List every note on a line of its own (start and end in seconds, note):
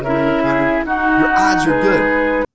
0.00 0.81 C#4
0.00 0.43 A#4
0.00 0.84 E5
0.06 0.86 E4
0.43 0.83 G#4
0.84 1.63 D#4
0.84 2.45 D#4
0.84 1.67 F#4
0.84 1.67 F#5
1.63 2.44 G#3
1.63 2.45 G#4
1.63 2.45 B4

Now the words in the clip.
a romantic partner, your odds are good,